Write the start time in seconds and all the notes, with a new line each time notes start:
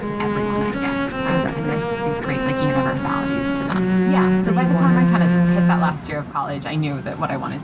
0.00 G#3
0.73 C#4
1.10 C4
1.48 A#3
2.24 C4
2.97 C#4
3.70 F#3
4.44 F3